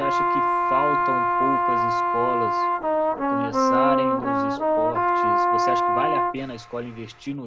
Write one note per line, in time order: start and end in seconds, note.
0.00 2.81 F4
2.81 3.16 D#4
3.17 3.51 C#4
3.51 4.22 C4
4.23 4.59 C#4
4.59 4.94 D#4
4.94 6.36 F4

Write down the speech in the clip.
acha que falta um pouco as escolas começarem nos esportes? Você acha que vale a pena a escola investir no